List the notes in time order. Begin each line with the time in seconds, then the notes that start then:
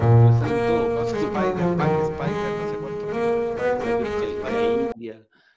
0.00 A#2
0.46 A#3
1.13 G#3
1.35 F#3
1.58 F3
1.81 D#3
2.25 G#3
3.12 A#3
3.57 B3
3.82 A#3
4.03 G#3
4.48 A#3